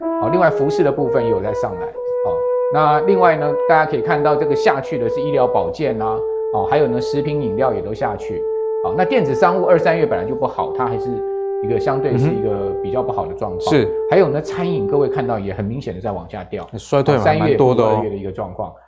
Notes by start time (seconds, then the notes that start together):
0.00 E4
0.47 G#4
0.97 A#4
1.43 B4
1.68 A#4
1.94 B4
2.89 A#4
3.35 B4
3.84 A4
4.81 B4
5.79 A4
7.93 G#4
8.17 A4
10.55 G4
13.44 A4
14.43 G4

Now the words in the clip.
好，另外服饰的部分也有在上来。好，那另外呢，大家可以看到这个下去的是医疗保健啊，哦，还有呢，食品饮料也都下去。好，那电子商务二三月本来就不好，它还是一个相对是一个比较不好的状况。是。还有呢，餐饮各位看到也很明显的在往下掉，衰退三月多的月的一个状况。